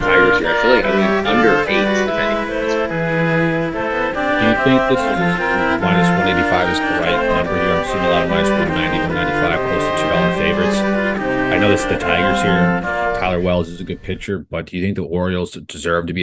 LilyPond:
<<
  \new Staff \with { instrumentName = "clarinet" } { \time 4/4 \tempo 4 = 145 ais'4 d''4 e''4 f''4 | d''4 e''4 c''4 b'4~ | b'4 c''4 d''4 e''4 | f''4 g''4 f''2 |
g''4 f''8 dis''8 d''4 dis''4 | d''4 g''4 f''4 dis''4~ | dis''4 d''2 c''4~ | c''4 f''2 d''4 | }
  \new Staff \with { instrumentName = "oboe" } { \time 4/4 f'4 ais'4 b'8 cis''8 d''8 c''8 | b'2~ b'8 a'8 gis'4~ | gis'4 a'4 g'2 | c''8 a'8 ais'4 a'4 ais'4~ |
ais'4 c''4 d''4 c''4 | b'4 c''4 b'4 c''4~ | c''2 b'4 g'4~ | g'4 c''4 a'4 f'4 | }
  \new Staff \with { instrumentName = "cello" } { \time 4/4 d'4 f'4 g'4 a'4 | g'8 fis'8 e'2.~ | e'2 d'4 c'4~ | c'8 f'4 e'8 f'2 |
dis'8 d'8 c'4 g'2~ | g'8. f'16 dis'4 f'4 g'4~ | g'4. gis'8 g'8 f'8 dis'4~ | dis'8 d'8 c'2 ais4 | }
  \new Staff \with { instrumentName = "cello" } { \time 4/4 ais,4 ais4 g4 d4 | g4 gis4 a4 e4~ | e4 a8 b8 c'8 b8 c'4 | a8 f8 c'4 f4 d'4 |
dis'4 a4 b4 c'4 | g4 dis4 d4 c8 d8 | dis8 f8 g2 c4 | c'8 ais8 a8 g8 f4 ais4 | }
>>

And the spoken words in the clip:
Tigers here. I feel like I lean under eight, if anything, on this one. Do you think this is minus 185 is the right number here? I'm seeing a lot of minus 190, 195, close to $2 favorites. I know this is the Tigers here. Tyler Wells is a good pitcher, but do you think the Orioles deserve to be